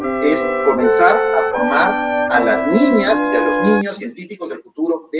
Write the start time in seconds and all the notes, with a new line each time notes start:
0.00 C4 G4 C5 E5
0.38 B3
0.77 A3 A4 F#5
1.53 B3 D4 D5 G5
2.30 C4 E4 E5
2.69 C5
3.08 D4 F4 B4 G#5